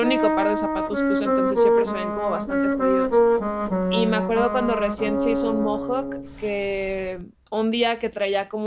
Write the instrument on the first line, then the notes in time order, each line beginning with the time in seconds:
bassoon
0.00 D#4
0.91 C#4
1.25 C4
1.54 A#3
1.84 G#3
2.46 C#4
2.78 C4
3.10 A#3
3.39 G#3
3.69 F#3
4.34 G#3
4.97 C#3